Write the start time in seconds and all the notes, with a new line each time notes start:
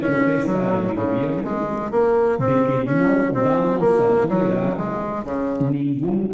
0.01 C#4
0.46 F#3
0.95 C#3
1.44 G#3
1.91 A#3
2.39 C4
2.85 C#4
3.34 C4
3.79 A#3
4.29 F#3
4.77 G#3
5.24 C#3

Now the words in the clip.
protesta en mi gobierno de que no vamos a tolerar ningún